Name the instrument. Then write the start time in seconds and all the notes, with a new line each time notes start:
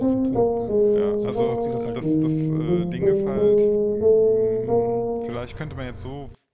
tuba
0.00 C4
0.35 A#3
0.68 G#3
1.34 A#3
2.01 D#3
2.66 F3
3.01 G3
3.35 G#3
4.00 A3
4.67 A#3